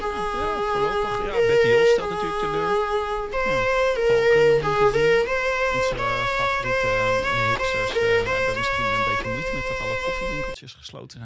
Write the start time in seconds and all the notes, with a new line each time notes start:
0.00 G#4
1.33 A#4
1.99 G#4
3.32 C5
3.96 A#4
4.62 G#4
4.93 A#4
5.26 C5
5.98 C#5
6.63 C5
7.23 C#5
7.58 C5
7.94 A#4
8.26 C5
8.55 C#5
9.23 C5